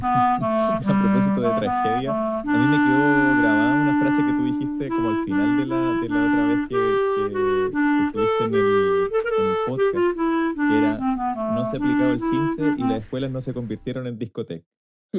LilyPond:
\new Staff \with { instrumentName = "clarinet" } { \time 4/4 \tempo 4 = 148 b4 a4 g4. a8 | b4 a4 d'2~ | d'1 | e'4 d'4 e'4 d'4~ |
d'8 g'4. fis'4 d'4 | a'4 g'4. a'16 ais'16 a'4 | g'8 f'8 e'4 d'4 c'8 b8 | a4 d'4 e'4 d'8 c'8 | }